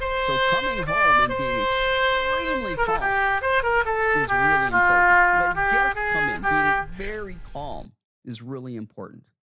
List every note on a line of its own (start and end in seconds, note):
0.00 0.86 C5
0.86 1.29 D5
1.29 2.77 C5
2.77 2.86 A#4
2.86 2.97 A4
3.01 3.41 G4
3.41 3.62 C5
3.62 3.84 A#4
3.85 4.28 A4
4.28 4.70 G4
4.70 5.55 F4
5.55 5.95 G4
5.95 6.38 G#4
6.42 6.85 G4